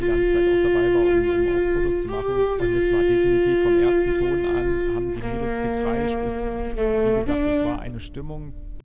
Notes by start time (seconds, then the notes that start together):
0.00 F4
2.08 G4
2.59 F4
5.21 A#3
6.77 A3
7.26 D4